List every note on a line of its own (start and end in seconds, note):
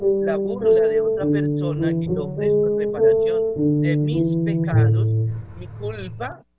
0.00 0.59 G3
0.62 1.20 A3
1.20 1.77 D3
1.77 2.06 E3
2.08 2.37 F#3
2.37 2.95 G#3
2.97 3.55 A3
3.55 4.11 D3
4.11 4.70 E3
4.72 5.30 A2